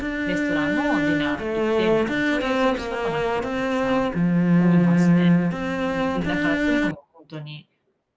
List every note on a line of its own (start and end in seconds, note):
0.00 1.38 D4
1.38 2.07 A3
2.08 2.41 D4
2.41 2.75 C4
2.77 3.43 A#3
3.43 4.12 C4
4.14 5.51 F3
5.51 6.20 C4
6.24 6.91 D4